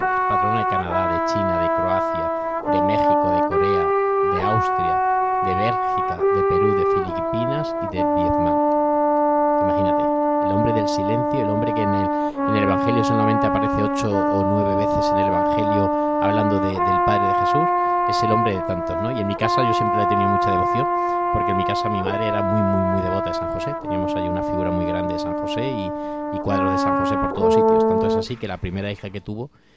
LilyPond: \new Staff \with { instrumentName = "trombone" } { \time 4/4 \tempo 4 = 68 fis'4 e'2 d'4 | g'4 fis'2 g'4 | e'4 d'2.~ | d'2 cis'2 |
d'2. f'4~ | f'4 e'4 f'2~ | f'4 e'2 d'4~ | d'2 cis'4 a4 | }